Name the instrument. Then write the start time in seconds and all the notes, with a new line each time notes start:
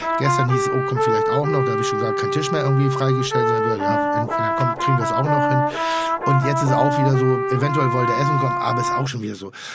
trombone
0.01 E4
0.24 F4
0.49 G4
0.95 A4
1.43 G4
3.30 A4
3.79 D4
4.30 E4
4.78 F4
5.00 E4
5.25 D4
5.73 E4
6.21 F4
6.42 E4
6.68 D4
7.13 G4
7.61 F4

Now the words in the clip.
Gestern hieß es, oh, kommt vielleicht auch noch. Da habe ich schon gar keinen Tisch mehr irgendwie freigestellt. Da hab ich Ja, wenn, wenn er kommt, kriegen wir es auch noch hin. Und jetzt ist es auch wieder so, eventuell wollte er essen kommen, aber ist auch schon wieder so.